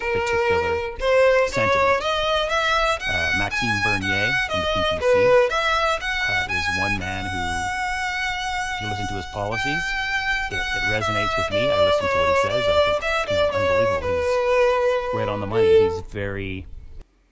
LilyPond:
\new Staff \with { instrumentName = "violin" } { \time 4/4 \tempo 4 = 120 ais'2 c''4 cis''4 | dis''4 e''4 fis''4 gis''4 | fis''4 dis''4 b'4 e''4 | fis''4 gis''4 fis''2~ |
fis''2. g''4~ | g''4 fis''4 e''4 d''4 | cis''4 d''4 e''8 d''8 cis''4 | b'2. a'4 | }